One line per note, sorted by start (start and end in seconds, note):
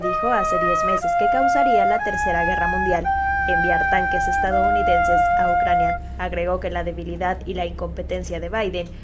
0.00 1.00 D#5
1.01 1.98 F5
1.98 2.98 G#5
3.03 4.50 G5
4.50 6.00 F5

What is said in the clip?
dijo hace 10 meses que causaría la Tercera Guerra Mundial enviar tanques estadounidenses a Ucrania. Agregó que la debilidad y la incompetencia de Biden